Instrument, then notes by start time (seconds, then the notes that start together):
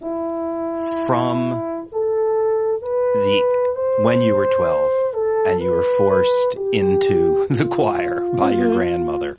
horn
0.01 E4
1.91 A4
2.81 B4
3.75 C5
5.13 A4
5.60 B4
6.55 G4
7.50 F4